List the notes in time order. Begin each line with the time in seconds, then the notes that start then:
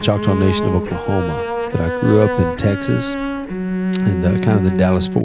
0.00 G#3
0.90 A#3
1.71 B3
2.58 C#4
3.49 F#3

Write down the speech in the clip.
Choctaw Nation of Oklahoma, but I grew up in Texas and uh, kind of the Dallas Fort